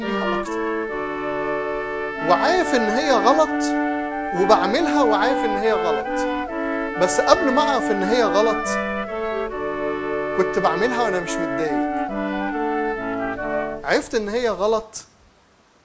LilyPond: <<
  \new Staff \with { instrumentName = "flute" } { \time 4/4 \tempo 4 = 139 d''4 cis''4 d''2~ | d''4 e''4 fis''4 g''4 | fis''4. g''4. fis''4 | g''4 fis''4 g''8 fis''8 e''4 |
fis''4 e''4 fis''4 g''8 fis''8 | e''2 d''2~ | d''2 e''4 fis''4 | e''8 fis''16 g''16 fis''4 e''4 d''4 | }
  \new Staff \with { instrumentName = "oboe" } { \time 4/4 ais'4 a'2.~ | a'1~ | a'1 | b'4 c''4 b'4 a'4~ |
a'2. d''4~ | d''4 cis''4 a'2~ | a'1 | b'4 a'4. g'8 fis'4 | }
  \new Staff \with { instrumentName = "clarinet" } { \time 4/4 g'8 f'8 e'4 fis'2~ | fis'4 cis'4 d'4 e'4 | d'2 e'4 d'4~ | d'4 a'4 d'4 e'4 |
d'4 a4 d'2 | b'4 a'8 g'8 fis'2~ | fis'2 e'4 d'8 cis'8 | d'2 cis'4 a4 | }
  \new Staff \with { instrumentName = "bassoon" } { \time 4/4 g4 a4 d2~ | d4 a4 d'4 cis'4 | d'2 cis'4 d'4 | b4 a4 b4 cis'4 |
d'4 cis'4 d'8 cis'8 b8 a8 | g4 a4 d2~ | d2 cis'4 d'4 | g4 a4 a,4 d4 | }
>>